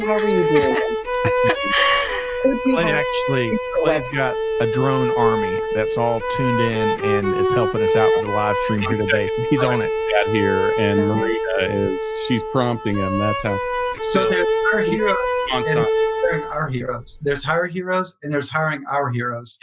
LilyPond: \new Staff \with { instrumentName = "violin" } { \time 4/4 \tempo 4 = 116 a'2 b'4 cis''4 | b'1 | a'1 | b'4 a'8 g'8 fis'4 a'4 |
b'4 a'2.~ | a'1~ | a'4 cis''4 b'4 a'4~ | a'4 b'4 a'2 | }